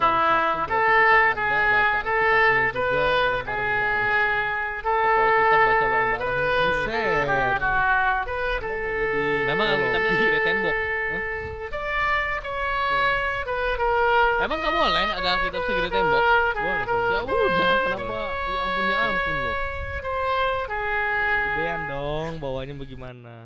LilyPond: \new Staff \with { instrumentName = "oboe" } { \time 4/4 \tempo 4 = 87 e'4 a'4 gis'4 a'4 | b'4 gis'2 a'4~ | a'4 b'4 a'8 g'8 fis'4 | b'8 a'2.~ a'8~ |
a'4 d''4 cis''4. b'8 | ais'4 dis''4 cis''8 b'8 ais'4 | gis'8 ais'8 c''4 cis''2~ | cis''4 c''4 gis'2 | }